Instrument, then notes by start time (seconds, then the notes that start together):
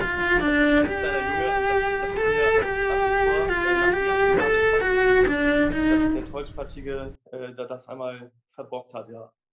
cello
0.00 F4
0.40 D4
0.85 G4
2.17 A4
2.62 G4
3.49 F4
3.92 G4
4.40 A4
4.80 F#4
5.27 D4
5.71 D#4